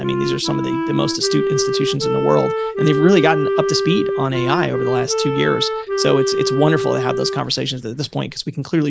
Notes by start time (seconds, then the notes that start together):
0.00 F4
0.41 E4
1.19 G4
1.97 A4
2.74 G4
4.29 F4
4.69 G4
5.06 A4
5.87 G4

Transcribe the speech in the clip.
I mean, these are some of the, the most astute institutions in the world, and they've really gotten up to speed on AI over the last two years. So it's it's wonderful to have those conversations at this point because we can clearly